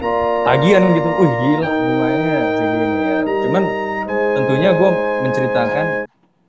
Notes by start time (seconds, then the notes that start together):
0.00 A#3 F4 D5 A#5
1.62 D#4 A#4 G5
3.25 G3 A#5
4.05 G#3 C5 G#5